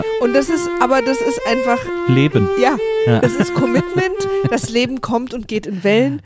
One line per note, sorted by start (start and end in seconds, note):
0.00 0.23 A4
0.23 0.46 G4
0.46 0.92 F4
0.94 1.39 A#4
1.39 1.84 C5
1.84 2.30 F4
2.31 2.76 G4
2.76 3.22 A4
3.22 4.13 F4
4.13 4.59 G4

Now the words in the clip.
Und das ist, aber das ist einfach, Leben. ja, Ja. das ist Commitment. das Leben kommt und geht in Wellen.